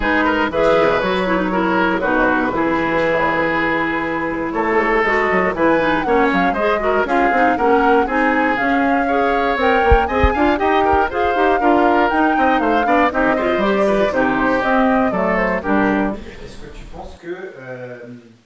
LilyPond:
<<
  \new Staff \with { instrumentName = "flute" } { \time 4/4 \tempo 4 = 119 b'4 e''4 cis''2 | b'1~ | b'4 cis''4 dis''4 gis''4 | fis''8 f''8 dis''4 f''4 fis''4 |
gis''4 f''2 g''4 | gis''4 g''4 f''2 | g''4 f''4 dis''4 d''4 | c''4 dis''4 d''8 c''8 ais'4 | }
  \new Staff \with { instrumentName = "oboe" } { \time 4/4 gis'8 ais'8 b'2 ais'4 | fis'4 gis'2.~ | gis'4 a'2 b'4 | cis''4 c''8 ais'8 gis'4 ais'4 |
gis'2 cis''2 | dis''8 f''8 dis''8 ais'8 c''4 ais'4~ | ais'8 dis''8 c''8 d''8 g'8 c''4 b'8 | g'2 a'4 g'4 | }
  \new Staff \with { instrumentName = "clarinet" } { \time 4/4 dis'4 gis'4 fis'8 e'16 dis'16 e'4 | dis'4 e'2.~ | e'2 fis'4 e'8 dis'8 | cis'4 gis'8 fis'8 f'8 dis'8 cis'4 |
dis'4 cis'4 gis'4 ais'4 | gis'8 f'8 g'4 gis'8 g'8 f'4 | dis'4. d'8 dis'8 f'8 g'4 | dis'4 c'4 a4 d'4 | }
  \new Staff \with { instrumentName = "bassoon" } { \time 4/4 gis4 e4 fis2 | b,4 e2.~ | e4 a4 gis8 fis8 e4 | ais8 fis8 gis4 cis'8 c'8 ais4 |
c'4 cis'2 c'8 ais8 | c'8 d'8 dis'4 f'8 dis'8 d'4 | dis'8 c'8 a8 b8 c'4 g4 | c4 c'4 fis4 g4 | }
>>